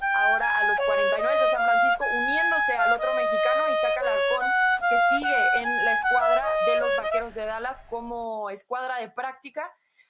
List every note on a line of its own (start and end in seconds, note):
0.00 0.39 G5
0.39 0.78 G#5
0.78 1.17 C#5
1.17 1.56 D#5
1.56 1.96 F5
2.00 2.77 G#5
2.77 2.97 F5
2.98 3.98 D#5
4.00 4.39 C#5
4.39 4.79 F#5
4.80 5.20 F5
5.22 5.62 F#5
5.62 6.02 G#5
6.02 6.20 F#5
6.20 6.40 E5
6.41 6.80 D#5
6.80 7.00 C#5
7.02 7.10 D#5
7.10 7.20 E5